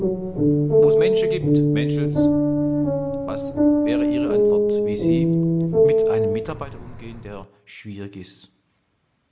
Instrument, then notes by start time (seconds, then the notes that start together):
tuba
0.00 F#3
0.37 D3
0.69 A3
1.43 D3
2.15 D4
2.84 C#4
3.56 D4
4.27 G#3
5.00 E3
5.72 A3